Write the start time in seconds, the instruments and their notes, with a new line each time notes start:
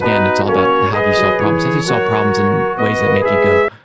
0.00 tuba B3, trombone D#4, horn F#4, trumpet B4
0.46 tuba A#3, trombone C#4, trumpet C#5
0.90 tuba G#3, trombone G#4, horn B4, trumpet D#5
1.16 tuba F#3
1.39 tuba E3, trumpet C#5
1.85 tuba F#3, trombone F#4, horn A#4
2.76 tuba B3, horn B4, trumpet D#5
3.02 tuba A#3
3.20 tuba G#3, trombone G#4, trumpet E5